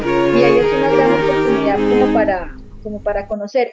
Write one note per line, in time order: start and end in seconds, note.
0.00 0.58 C#3
0.00 0.60 F4
0.00 0.28 A#4
0.06 0.60 C#5
0.33 0.89 G#4
0.59 1.72 D#3
0.59 0.89 D#4
0.59 1.70 A#4
0.89 1.18 A#3
0.89 1.04 G4
1.04 1.18 F4
1.18 1.45 D#4
1.18 1.76 G4
1.45 1.74 C#4
1.70 2.29 G#2
1.70 2.30 C4
1.70 2.26 G#4
1.76 2.33 D#4